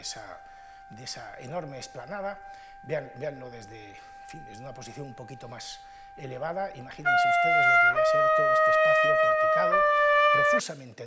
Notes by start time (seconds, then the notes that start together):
0.00 G5
7.04 F5
7.94 D#5
9.71 D5